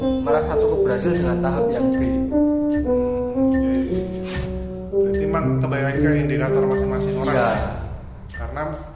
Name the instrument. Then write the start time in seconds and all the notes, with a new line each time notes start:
tuba
0.00 C4
0.26 A#3
0.52 A3
0.74 G3
1.04 F3
1.55 A#3
1.77 C4
2.31 D4
2.85 B3
3.34 C4
3.89 F#3
4.91 G3
5.41 C3
5.94 D3
6.46 G3